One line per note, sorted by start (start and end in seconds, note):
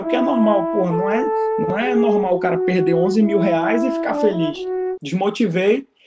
0.01 0.89 E4
0.89 1.80 A4
1.82 2.27 G#4
2.30 3.18 F#4
3.18 4.08 E4
4.08 4.31 D4
4.31 4.54 E4
4.54 4.98 F#4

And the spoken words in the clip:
O que é normal, porra, não é, não é normal o cara perder 11 mil reais e ficar feliz. Desmotivei,